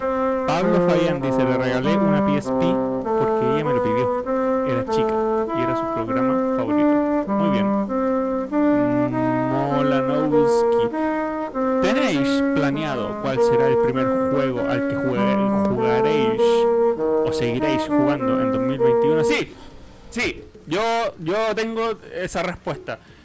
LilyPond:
\new Staff \with { instrumentName = "bassoon" } { \time 4/4 \tempo 4 = 99 c'4 f4 c4 g4 | c4 a4 b4 c'4 | a4 e'4 c'4 d'4 | g4 c'4 d'4 dis'4 |
c'4 ais4 dis'4 c'4 | cis'4 gis4 ais4 c'4 | cis'4 g4 a4 ais4 | dis4 dis'8 d'8 c'4 ais4 | }